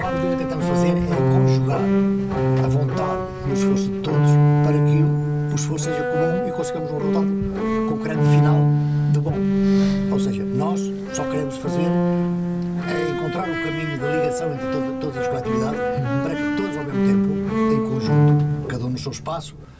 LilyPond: \new Staff \with { instrumentName = "double bass" } { \time 4/4 \tempo 4 = 103 c'4 f4 c4 g4 | c4 fis4 g4 d4~ | d2 b2 | g4 a4 d2 |
g2. c'4 | f2 f'4 e'4 | b4 c'4 b8 a8 b8 cis'8 | d'4 g4 a4 d4 | }